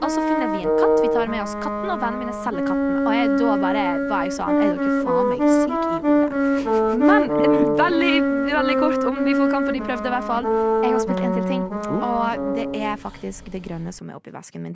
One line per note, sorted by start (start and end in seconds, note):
0.00 0.61 D#4
0.61 1.24 D#3
1.25 2.50 G#3
2.50 4.39 C#4
4.45 4.75 D4
4.75 5.04 C#4
5.04 5.35 B3
5.37 5.68 D4
5.68 6.00 E4
6.02 6.29 D4
6.29 6.61 C#4
6.64 6.96 A3
6.98 7.26 D4
7.26 7.88 D3
7.88 8.51 C#4
8.55 9.13 C4
9.13 9.76 C#4
9.77 10.40 G#3
10.42 11.05 A3
11.06 11.69 F#3
11.69 12.30 G#3
12.30 12.93 C#3